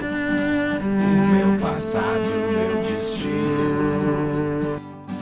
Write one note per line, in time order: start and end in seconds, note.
0.00 0.80 D4
0.80 1.59 G3
1.59 3.18 A3
3.18 4.78 D3